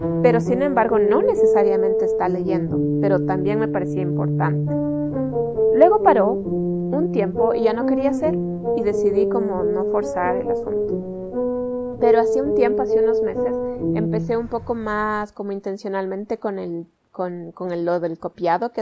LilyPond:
\new Staff \with { instrumentName = "tuba" } { \time 4/4 \tempo 4 = 135 e4 fis4 gis4 a4~ | a4 f8 e8 d2~ | d2~ d8 d'4 c'8 | ais8 a4 g4 f4.~ |
f8 ais4 c'4 f4 ais8 | gis8 g4 gis4 cis'8 b8 ais8 | gis8 fis4 b4. a4 | gis4 a4 b4 e4 | }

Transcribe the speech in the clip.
pero sin embargo no necesariamente está leyendo, pero también me parecía importante. Luego paró un tiempo y ya no quería hacer, y decidí como no forzar el asunto. Pero hace un tiempo, hace unos meses, empecé un poco más como intencionalmente con el, con, con el, lo del copiado que